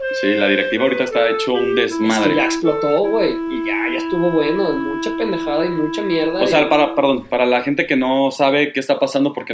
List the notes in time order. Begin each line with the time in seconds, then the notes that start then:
0.00 C5
0.76 B4
1.11 A4
1.52 G4
1.88 E4
2.62 A4
3.01 E4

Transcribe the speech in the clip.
Sí, la directiva ahorita está hecho un Es desmadre. que ya explotó, güey. Y ya, ya estuvo bueno. Mucha pendejada y mucha mierda. O y- sea, para, perdón, para la gente que no sabe qué está pasando porque